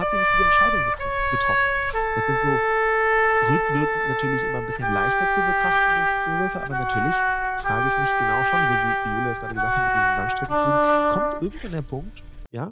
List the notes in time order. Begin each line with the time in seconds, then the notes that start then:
0.00 D5
0.99 C#5
1.93 A4
4.81 G4
6.70 F#4
7.63 G4
9.55 F#4
10.48 D4